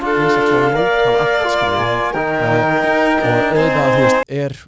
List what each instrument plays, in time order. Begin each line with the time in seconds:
0.00 cello D4, trombone F4, violin A4, clarinet F5
0.72 cello A#3, trombone A#4, violin D5
1.43 trombone F4
1.77 clarinet G#5
2.12 cello D#3, trombone D#4, violin A#4, clarinet G5
2.83 cello D#4
3.20 cello D4
3.54 cello C4, violin C5, clarinet G#5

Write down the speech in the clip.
vinsalt svona lokal akt skilur Mhm. uh, og auðvitað, þú veist, er,